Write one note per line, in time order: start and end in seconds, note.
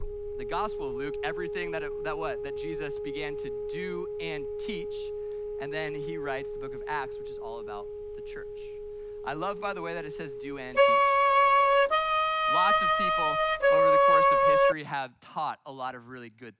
0.00 10.75 G#4
10.75 11.88 C#5
11.89 13.59 D#5
13.60 14.72 C#5